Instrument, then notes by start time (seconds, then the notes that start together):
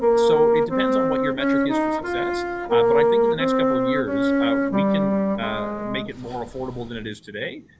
bassoon
0.00 A#3
0.68 C4
1.36 C#4
1.68 D#4
2.02 F4
2.68 A#3
3.37 C4
4.05 C#4
4.71 G3
5.40 G#3